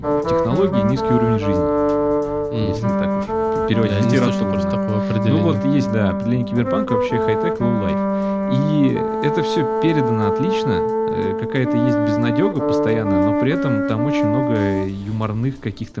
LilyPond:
\new Staff \with { instrumentName = "bassoon" } { \time 4/4 \tempo 4 = 129 d8 e8 fis8 g8 a4 d4~ | d2 g4 a4 | g1~ | g2~ g16 c'8 b8 a8.~ |
a16 g2. a8.~ | a1~ | a4 d'2 d4 | d'4 cis'4 d'2 | }